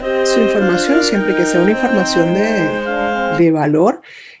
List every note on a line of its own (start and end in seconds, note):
0.00 0.57 C4
0.00 0.58 G4
0.00 0.87 C5
0.00 0.57 D#5
0.58 1.15 D4
0.58 1.14 F4
0.58 1.12 F5
0.87 1.72 A#4
1.12 2.86 D#4
1.12 1.71 D#4
1.12 2.82 G5
1.71 2.27 C4
1.71 3.42 C5
2.29 3.42 G#3
2.84 3.12 D4
2.84 3.41 F5
3.12 3.40 C4